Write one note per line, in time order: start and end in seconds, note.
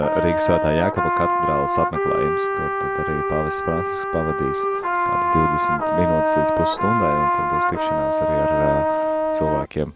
0.03 0.95 D#4
0.95 1.92 F4
1.92 4.83 G4
4.83 5.79 F4
5.80 6.77 D#4
6.77 7.73 F4
7.74 9.66 D#4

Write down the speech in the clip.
Rīgas svētā Jākaba katedrālas apmeklējums, kur tad arī Pāvests Francisks pavadīs kādas 20 minūtes līdz pusstundai, un tur būs tikšanās arī ar uh, cilvēkiem